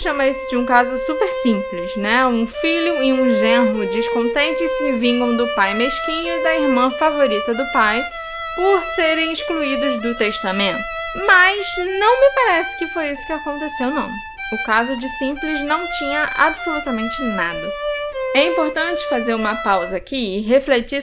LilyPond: \new Staff \with { instrumentName = "violin" } { \time 4/4 \tempo 4 = 96 c''1 | d''4 c''4 ais'4 c''4 | d''4 e''4 c''4 d''4 | f''4 e''2 d''4 |
e''2~ e''8 f''8 g''4~ | g''4 a''2 g''8 ais''8 | a''8 g''8 f''4 g''8 f''8 e''4 | d''4 c''4 d''4 e''4 | }